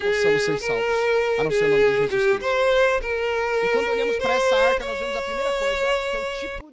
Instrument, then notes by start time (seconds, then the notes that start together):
violin
0.00 G#4
0.60 A#4
1.49 G#4
2.10 G4
2.40 C5
3.01 A#4
4.19 C5
4.80 C#5